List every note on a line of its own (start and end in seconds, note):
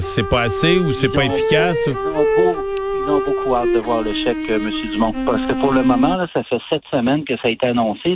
0.02 1.29 G4
1.29 1.70 A4
1.70 1.91 A#4
1.93 2.14 G4
2.14 2.54 A4
2.54 3.60 G4
3.60 3.81 F4
3.85 5.12 D#4
5.12 6.15 C4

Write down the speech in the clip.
C'est pas assez ou c'est pas efficace? ils ont beau, ils ont beaucoup hâte de voir le chèque, euh, M. Dumont. Parce que pour le moment, là, ça fait sept semaines que ça a été annoncé,